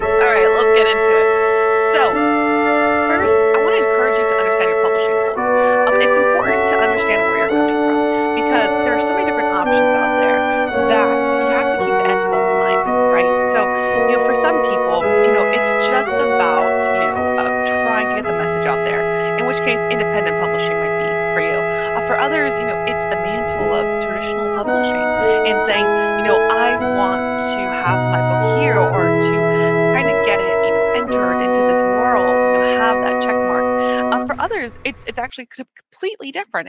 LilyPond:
<<
  \new Staff \with { instrumentName = "trumpet" } { \time 4/4 \tempo 4 = 56 e''2 f''4 e''4~ | e''4 d''4 e''4 fis''4~ | fis''4 g''4 fis''4. e''8 | dis''2 e''4 fis''8 e''8 |
dis''4 e''2.~ | e''2. fis''4 | gis''4 fis''2 e''4~ | e''4 dis''2. | }
  \new Staff \with { instrumentName = "horn" } { \time 4/4 cis''2 d''4 cis''4~ | cis''4 b'4 a'2~ | a'4 b'4 cis''4 ais'4 | b'2. cis''4 |
b'1~ | b'1~ | b'2~ b'8 a'8 gis'4 | ais'4 b'2. | }
  \new Staff \with { instrumentName = "trombone" } { \time 4/4 a'1~ | a'4 fis'8 g'8 fis'8 e'8 d'4~ | d'2 cis'4 fis'4~ | fis'2 gis'4 fis'4~ |
fis'4 gis'2.~ | gis'2. dis'4 | e'2 dis'4 e'4~ | e'4 fis'2. | }
  \new Staff \with { instrumentName = "tuba" } { \time 4/4 a2 d'4 a4~ | a4 b4 cis'4 d'4 | cis'4 b4 ais4 fis4 | b4 ais4 gis4 ais4 |
b4 e2.~ | e2 gis4 b8 a8 | gis8 a8 b4 b,4 e4 | cis'4 b2. | }
>>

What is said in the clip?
All right, let's get into it. So, First, I want to encourage you to understand your publishing goals. Um, it's important to understand where you're coming from because there are so many different options out there that you have to keep the end goal in mind, right? So, you know, for some people, you know, it's just about, you know, uh, trying to get the message out there, in which case independent publishing might be for you. Uh, for others, you know, it's the mantle of traditional publishing and saying, you know, I want to have my book here or to kind of get it, you know, entered into this world, you know, have that check mark. Uh, for others, it's it's actually completely different.